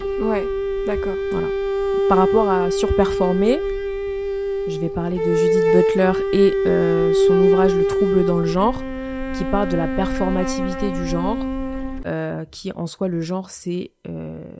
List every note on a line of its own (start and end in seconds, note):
0.00 5.13 G4
5.16 5.99 A4
5.99 8.56 G4
8.58 12.00 C4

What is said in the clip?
Ouais, d'accord. Voilà. Par rapport à surperformer, je vais parler de Judith Butler et euh, son ouvrage Le trouble dans le genre, qui parle de la performativité du genre, euh, qui en soi le genre c'est euh,